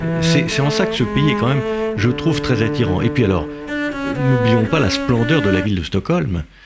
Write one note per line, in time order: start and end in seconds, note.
0.00 0.47 E3
0.49 0.99 A3
0.99 1.47 G#3
1.47 1.96 A3
1.96 3.68 D3
3.68 3.92 D4
3.92 4.15 C#4
4.15 4.64 B3
4.66 5.15 C#4
5.18 5.66 D4